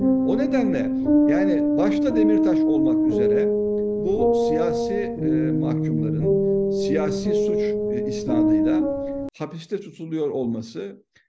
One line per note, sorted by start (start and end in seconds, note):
0.00 1.03 C4
1.05 2.08 D4
2.09 3.09 D#4
3.09 4.12 G#3
4.17 5.17 A#3
5.17 6.20 D#3
6.21 7.24 G3
7.24 8.27 G#3
8.28 8.79 D#4
8.79 9.29 C#4